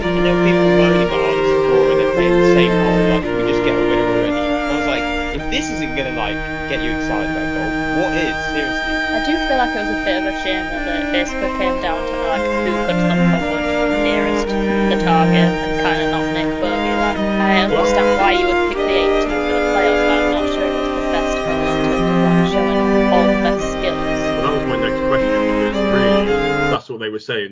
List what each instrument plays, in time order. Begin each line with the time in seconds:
0.00 cello F3, viola F4, violin A#4 D5
1.07 cello D#3, viola G4, violin C5
2.14 cello F3, viola F4, violin A4
2.67 viola D#4
3.21 cello A#2, viola D4, violin F4 A#4
4.27 cello A#3, violin A#4 F5
5.36 cello D#3, viola D#4, violin G5
8.58 cello D#4
10.75 cello D4
11.26 cello C4, violin C5
11.79 cello A#3
12.32 cello G#3, violin F5
12.87 cello F3, viola D4
13.15 viola C4
13.38 cello A#3, viola D4, violin A#4
13.94 cello G#3
14.46 cello G3, viola D#4, violin G5
15.00 cello F3
15.53 cello D#3
16.61 cello G#3, violin F5
17.15 cello G3, violin D#5
17.65 cello G#3, violin B4 F5
18.20 cello A#3, violin F4
18.73 viola D4, violin G4 D#5
19.28 cello B3, violin G#4 F5
20.36 cello C4, violin G4 D#5
21.44 cello D#3, viola C4
21.97 cello F3
22.50 cello G3, viola B3, violin D5
23.57 cello D#3, viola C4, violin D#5
24.67 violin C5
25.18 cello G#3, violin D#4
25.72 cello G3, violin G#4 D5
26.26 cello D3, violin F5